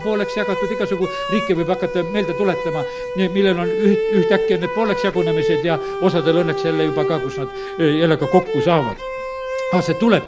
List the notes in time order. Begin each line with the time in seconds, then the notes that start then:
0.00 B4
1.01 C#5
1.54 B4
3.59 A4
4.61 B4
5.14 A4
5.66 G4
8.19 C5
8.45 A4
8.69 A#4
8.97 C5